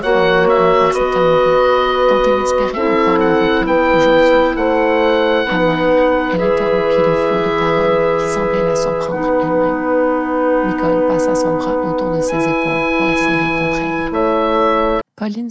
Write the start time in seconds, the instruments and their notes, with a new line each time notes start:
0.00 bassoon A#3, clarinet F#4, horn C#5, oboe F#5
0.48 oboe E5
0.92 bassoon B3, horn B4, oboe D#5
2.73 bassoon C4, clarinet E4, horn A4, oboe E5
3.20 oboe F#5
3.66 bassoon B3, horn B4, oboe G5
4.55 bassoon A3, horn C5, oboe F#5
5.44 bassoon B3, clarinet D#4, horn B4
6.37 bassoon E3, clarinet G#4, oboe E5
9.10 bassoon B3, clarinet D#4, oboe F#5
12.27 bassoon E4, clarinet E4, oboe G#5
13.20 bassoon E3
14.10 bassoon A3, horn C#5, oboe E5